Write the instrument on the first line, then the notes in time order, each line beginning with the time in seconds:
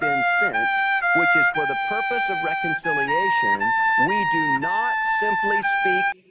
trumpet
0.00 F5
0.53 G5
1.01 F5
1.54 G5
2.83 G#5
3.07 A#5
3.59 A5
4.08 A#5
4.61 A5
5.62 G5